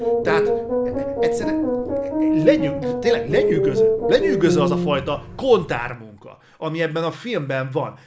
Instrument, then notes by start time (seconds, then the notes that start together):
tuba
0.00 A#3
0.24 G#3
0.45 A#3
0.69 B3
0.93 C#4
1.16 A#3
1.41 D#4
1.63 B3
1.88 C#4
2.11 D#4
2.58 C#4
2.81 B3
3.04 A#3
3.29 G#3
3.53 G3
3.74 A3
4.01 A#3
4.19 G3
4.46 F3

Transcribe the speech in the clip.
Tehát egyszerűen lenyűg, tényleg lenyűgöző. Lenyűgöző az a fajta kontármunka, ami ebben a filmben van.